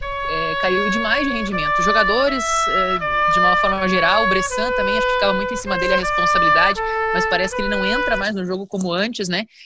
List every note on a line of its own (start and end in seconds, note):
0.01 1.51 C#5
1.51 2.26 D5
2.26 3.00 E5
3.00 3.75 D5
3.77 4.50 C#5
4.50 5.62 B4
5.66 6.01 C5
6.01 6.75 D5
6.75 7.50 A4
7.51 8.23 B4